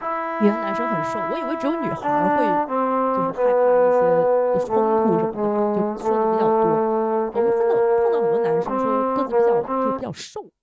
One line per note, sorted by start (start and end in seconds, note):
0.01 2.01 E4
2.03 2.67 D4
2.67 3.34 C4
3.34 4.67 B3
4.67 5.33 A3
5.33 6.00 G#3
6.01 7.32 A3
7.32 8.65 A#3
8.68 9.29 C4
9.29 9.63 A#3
9.67 10.00 C4